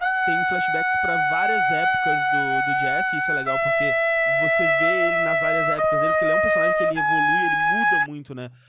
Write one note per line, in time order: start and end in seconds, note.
0.00 3.46 F#5
3.46 5.76 E5
5.77 6.92 D#5
6.94 8.06 G#5